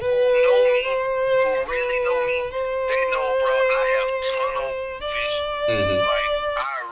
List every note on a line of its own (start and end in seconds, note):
0.00 0.83 B4
0.83 1.66 C5
1.67 2.50 B4
2.50 5.00 C5
5.00 6.64 D5